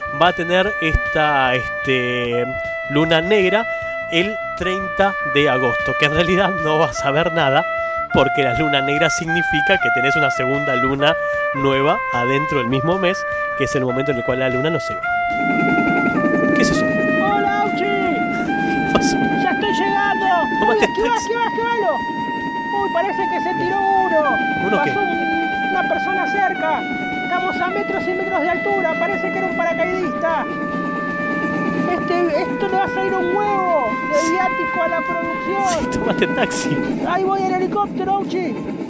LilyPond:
\new Staff \with { instrumentName = "trumpet" } { \time 4/4 \tempo 4 = 52 d''2 e''2 | d''2 e''4 f''4 | g''8 f''8 e''8 d''8 c''4 d''4 | e''4 f''4 d''8 dis''8 f''4 |
g''4 a''4 ais''2 | a''4 g''2 fis''4 | e''2 d''2 | b'4 c''2 b'4 | }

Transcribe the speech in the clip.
va a tener esta este, luna negra el 30 de agosto, que en realidad no vas a ver nada porque la luna negra significa que tenés una segunda luna nueva adentro del mismo mes, que es el momento en el cual la luna no se ve. ¿Qué es eso? ¡Hola, Auchi! ¿Qué pasó? ¡Ya estoy llegando! Uy, ¿Qué vas, qué vas, qué malo! Uy, parece que se tiró uno. ¿Uno Pasó una persona cerca. Estamos a metros y metros de altura. Parece que era un paracaidista. Este, esto le va a salir un huevo de viático a la producción. tómate taxi. Ahí voy en helicóptero, Uchi.